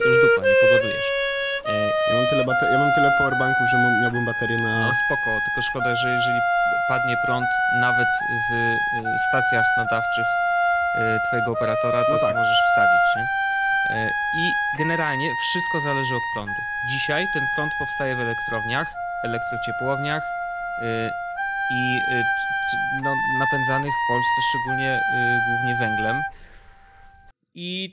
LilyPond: \new Staff \with { instrumentName = "clarinet" } { \time 4/4 \tempo 4 = 73 ais'8 c''8 cis''4 dis''4 f''4 | fis''4 gis''2 f''4~ | f''4 fis''4 gis''4 fis''4 | f''2 dis''4 f''4 |
g''4 gis''4 ais''2 | gis''2. f''4~ | f''2 g''2 | a''4 ais''4 g''2 | }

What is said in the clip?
to już dupa, nie podładujesz. E, ja mam tyle, bater- ja mam tyle powerbanków, że miałbym baterię na... No spoko, tylko szkoda, że jeżeli padnie prąd nawet w y, stacjach nadawczych twojego operatora, to no tak. możesz wsadzić, nie? Y, I generalnie wszystko zależy od prądu. Dzisiaj ten prąd powstaje w elektrowniach, elektrociepłowniach y, i no, napędzanych w Polsce szczególnie głównie węglem. I